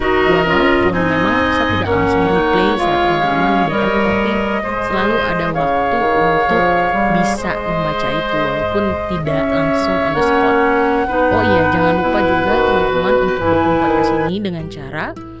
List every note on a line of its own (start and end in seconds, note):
0.00 0.45 D#4
0.00 0.45 F#4
0.00 0.92 A#4
0.00 0.92 D#5
0.45 0.92 C#4
0.45 0.92 F4
0.92 1.84 C4
0.92 1.84 D#4
0.92 1.85 D#5
0.92 1.84 G#5
1.84 2.77 A#3
1.84 2.32 C#4
1.84 4.62 C#5
1.84 2.76 F#5
2.32 2.76 D#4
2.76 3.69 G#3
2.76 3.22 F4
2.76 3.68 F5
3.22 3.68 C#4
3.68 4.62 G3
3.68 4.62 A#4
3.68 5.52 D#5
4.62 5.53 G#3
4.62 10.16 G#4
4.62 5.54 C5
5.53 5.99 C#3
5.53 7.36 C#5
5.53 7.37 F5
5.99 6.45 D#3
6.47 6.92 F3
6.92 7.39 G3
7.36 9.24 G#3
7.36 9.21 C5
7.36 9.24 D#5
9.24 10.14 C#4
9.24 11.07 C#5
9.24 10.13 E5
10.13 11.06 A#3
10.13 11.08 C#4
10.13 12.90 F#5
11.07 12.01 B3
11.07 12.00 D#4
11.07 14.29 B4
12.00 12.44 B2
12.00 12.46 E4
12.44 12.90 D#3
12.44 13.39 F#4
12.90 13.36 B2
12.90 13.38 B4
13.38 13.84 E3
13.38 14.29 E4
13.38 14.29 G#5
13.84 14.29 D#3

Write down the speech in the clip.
Walaupun memang saya tidak langsung replay saat teman-teman DM, tapi selalu ada waktu untuk bisa membaca itu walaupun tidak langsung on the spot. Oh iya, jangan lupa juga teman-teman untuk dukung podcast ini dengan cara